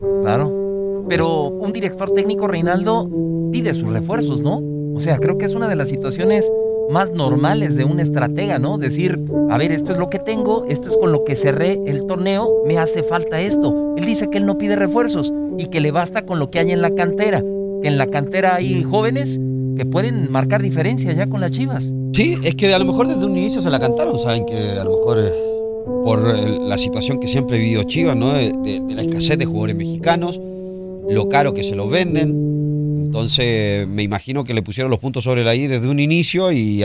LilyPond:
\new Staff \with { instrumentName = "tuba" } { \time 4/4 \tempo 4 = 58 g4 fis4 g8 f8 e4 | d4 g4 a4 d4~ | d4 d'8 cis'8 b8 a8 g4 | a4 d'2 fis4 |
g2 c2~ | c2 c'4 ais4 | a4 b2 c'4 | e4 fis4 g4 d4 | }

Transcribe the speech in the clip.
Claro. Pero un director técnico, Reinaldo, pide sus refuerzos, ¿no? O sea, creo que es una de las situaciones más normales de un estratega, ¿no? Decir, a ver, esto es lo que tengo, esto es con lo que cerré el torneo, me hace falta esto. Él dice que él no pide refuerzos y que le basta con lo que hay en la cantera, que en la cantera hay jóvenes que pueden marcar diferencia ya con las Chivas. Sí, es que a lo mejor desde un inicio se la cantaron, saben que a lo mejor eh, por la situación que siempre ha vivido Chivas, ¿no? De la escasez de jugadores mexicanos, lo caro que se los venden. Entonces, me imagino que le pusieron los puntos sobre la I desde un inicio y